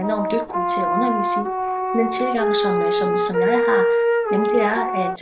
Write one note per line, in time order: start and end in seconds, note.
0.00 0.47 D#4
0.52 1.44 F4
1.44 2.37 F#4
2.37 3.31 G#4
3.33 4.25 A#4
4.25 4.72 G#4
4.74 5.16 F#4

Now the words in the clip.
enormt dygtige til at undervise i. Men den tilgang, som, øh, som, som jeg har, jamen det er, at